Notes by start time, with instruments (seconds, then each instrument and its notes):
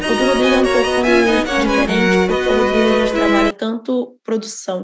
0.00 cello D#4, viola F#4, violin D#5 A#5
0.20 cello C#4
0.42 cello B3, violin G#5
0.63 cello A#3, violin C#5 A#5
0.83 cello B3, violin D#5
1.02 cello C#4, viola F4, violin E5 G#5
1.25 cello B3, viola D#4, violin D#5
1.45 cello A#3, viola C#4, violin C#5 F#5
1.64 cello G#3, violin B4 G#5
1.87 cello F#3, viola F#4, violin A#4 F#5
2.27 cello B3, violin B4 D#5
2.72 cello A3
3.11 cello G#3, viola E4, violin E5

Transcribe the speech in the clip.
O do Rodrigo é um pouco diferente, porque o Rodrigo a gente trabalha tanto produção